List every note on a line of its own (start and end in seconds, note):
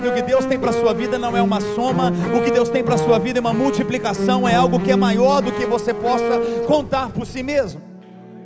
0.00 0.31 B3
0.31 0.63 C4
0.65 0.97 A#3
0.97 1.29 G#3
1.29 1.58 G3
1.58 1.89 G#3
1.91 2.23 F3
2.25 2.87 A#3
2.87 3.50 D#3
3.50 4.14 G#3
4.15 4.47 G3
4.48 4.79 F3
4.79 5.43 G3
5.43 6.07 G#3
6.08 6.71 A#3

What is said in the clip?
Que o que Deus tem para a sua vida não é uma soma, o que Deus tem para a sua vida é uma multiplicação, é algo que é maior do que você possa contar por si mesmo.